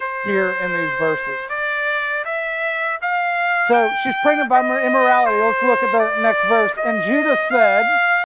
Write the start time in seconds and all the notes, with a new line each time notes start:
0.00 C5
1.49 D5
2.24 E5
3.01 F5
3.73 G5
4.52 D#5
5.25 C5
5.99 D5
6.76 D#5
7.50 F5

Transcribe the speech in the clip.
here in these verses. So she's pregnant by immorality. Let's look at the next verse. And Judah said,